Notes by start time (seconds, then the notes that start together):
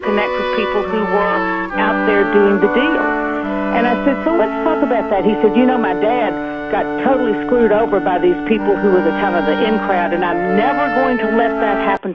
0.00 B3 F#4 B4 D5
0.85 F#3 A4
1.28 E4 C#5
1.68 G3 D4 G4 B4
2.15 A3 C#5
2.57 B3 F#4 D5
2.97 A3
3.42 G3 B4 E5
4.26 A3 C#4 A4
5.12 D3 D4 F#5
8.56 G3 A#4 G5
10.25 D3 A4 F5
11.15 A3 C#4 E5
11.56 G4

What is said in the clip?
connect with people who were out there doing the deals. And I said, so let's talk about that. He said, you know, my dad got totally screwed over by these people who were the kind of the in crowd, and I'm never going to let that happen